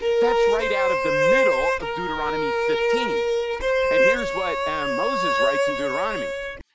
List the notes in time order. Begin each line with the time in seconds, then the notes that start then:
0.00 A#4
0.59 C5
1.79 A#4
3.61 C5
4.17 C#5